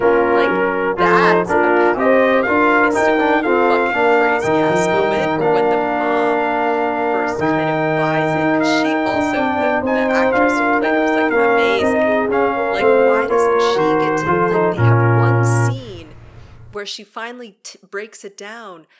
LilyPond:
<<
  \new Staff \with { instrumentName = "trumpet" } { \time 4/4 \tempo 4 = 122 ais'2 c''4 ais'4 | dis''4 f''4 g''4 f''4~ | f''4 g''2 f''4~ | f''2. g''4~ |
g''4. f''8 g''2 | gis''8 g''8 f''4 g''4 f''4 | dis''4 f''2 cis''4 | c''2 ais'2 | }
  \new Staff \with { instrumentName = "horn" } { \time 4/4 f'4 ais'4 a'4 f'4 | c''4 ais'2 a'4 | ais'1~ | ais'1~ |
ais'2. d''4 | c''4. ais'2~ ais'8~ | ais'8 gis'4 ais'8 c''4 ais'4~ | ais'4 a'4 f'2 | }
  \new Staff \with { instrumentName = "trombone" } { \time 4/4 cis'2 f'8 dis'8 d'4 | g'4 f'4 dis'8 d'8 c'4 | d'4 dis'2 d'4~ | d'2. dis'4~ |
dis'2. d'4 | dis'4 f'4 dis'4 cis'4 | dis'4 cis'4 c'4 f'4 | fis'4 f'8 dis'8 cis'2 | }
  \new Staff \with { instrumentName = "tuba" } { \time 4/4 ais4 fis4 f4 ais4 | c'4 d'4 dis'4 f'4 | ais4 dis8 f8 g8 dis8 ais4~ | ais2. dis4~ |
dis4 dis'4. d'8 c'8 b8 | c'4 d'4 dis'4 ais4 | c'4 cis'4 a4 ais4 | dis4 f4 ais,2 | }
>>